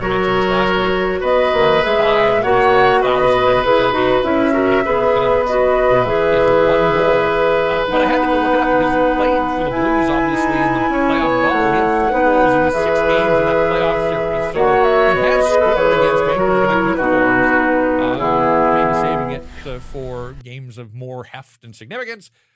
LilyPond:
<<
  \new Staff \with { instrumentName = "flute" } { \time 4/4 \tempo 4 = 99 cis''2 dis''4 e''4 | fis''4 dis''4 b'4 e''4~ | e''4 dis''4 e''2~ | e''4 fis''2. |
gis''2. fis''4~ | fis''4 e''2. | fis''8 e''8 dis''4 cis''2 | b'2 gis'2 | }
  \new Staff \with { instrumentName = "oboe" } { \time 4/4 ais'2 b'2 | cis''4 b'2~ b'8 ais'8 | b'1~ | b'1~ |
b'2 cis''2 | b'1 | cis''4. b'4. ais'4 | fis'2 e'2 | }
  \new Staff \with { instrumentName = "clarinet" } { \time 4/4 fis'2. gis'4 | fis'2 gis'8 fis'8 e'8 fis'8 | gis'4 fis'4 gis'2~ | gis'4 dis'2. |
e'1 | dis'4 gis'2. | fis'4. gis'16 a'16 gis'4 fis'8 e'8 | dis'2 b2 | }
  \new Staff \with { instrumentName = "bassoon" } { \time 4/4 fis2 b8 ais8 gis4 | ais4 b4 e'8 dis'8 cis'4 | b2 e2~ | e4 b2. |
e'4 dis'4 cis'8 b8 a4 | b4 e2. | ais4 b4 e4 fis4 | b,2 e2 | }
>>